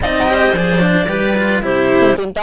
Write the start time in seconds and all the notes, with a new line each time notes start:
0.01 C4 D#4 D5 D#5
0.26 G4 C5
0.53 F3 G#4 D5
0.80 D4
1.08 G3 G4 B4
1.36 F4
1.62 C3 E4 G4 C5